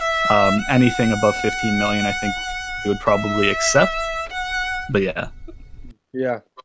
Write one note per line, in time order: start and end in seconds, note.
0.00 0.58 E5
0.58 3.03 F#5
3.06 4.29 E5
4.30 4.91 F#5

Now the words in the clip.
Um, anything above 15 million, I think we would probably accept. But yeah, yeah.